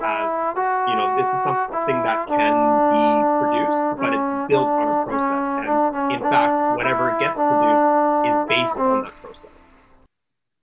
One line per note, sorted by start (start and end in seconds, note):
0.00 0.56 E4
0.56 1.69 F#4
1.72 2.28 E4
2.28 3.96 D4
3.96 4.50 C#4
4.50 5.07 D4
5.10 5.65 C#4
5.65 5.92 D4
5.92 6.20 C#4
6.23 6.79 D4
6.82 7.36 E4
7.36 8.47 D4
8.47 8.75 E4
8.77 9.05 C4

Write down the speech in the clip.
as, you know, this is something that can be produced, but it's built on a process. And in fact, whatever gets produced is based on that process.